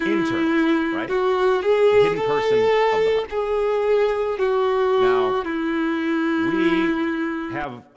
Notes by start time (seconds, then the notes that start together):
0.00 E4
1.08 F#4
1.62 G#4
2.16 A4
3.30 G#4
4.38 F#4
5.44 E4